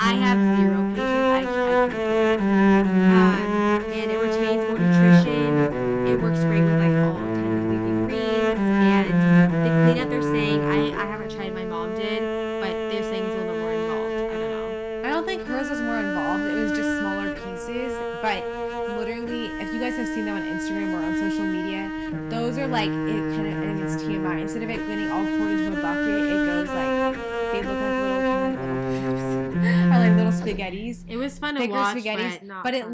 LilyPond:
\new Staff \with { instrumentName = "cello" } { \time 4/4 \tempo 4 = 63 g4 c'8 b8 a8 g8 fis8 gis8 | a4 f8 d8 b,8 e4 a,8~ | a,8 a8 g8 f8 e8 d4 a8~ | a1~ |
a16 d'2 ais4.~ ais16~ | ais16 dis'2. dis8.~ | dis2 dis'4 d'4 | c'8 ais8 c'4 c4 f4 | }